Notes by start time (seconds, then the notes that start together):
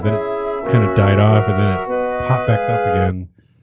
0.00 C#4 E4 G#4 E5
0.63 A#3 C#4 F#4
1.25 F#3 F#4 A#4
1.87 B3 B4 D#5
2.47 G#3 G#4 F5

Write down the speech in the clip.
Then it kind of died off, and then it popped back up again,